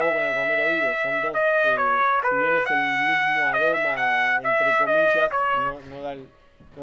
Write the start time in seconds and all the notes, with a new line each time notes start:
0.00 E5
1.33 D#5
1.77 C#5
2.23 B4
2.65 F#5
3.53 D#5
3.73 E5
3.96 F#5
4.43 E5
4.86 D#5
5.31 C#5